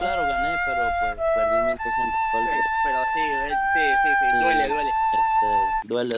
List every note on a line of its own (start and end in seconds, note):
0.00 1.15 F5
1.17 1.75 E5
1.77 3.49 A5
3.49 4.66 G5
4.68 5.82 A5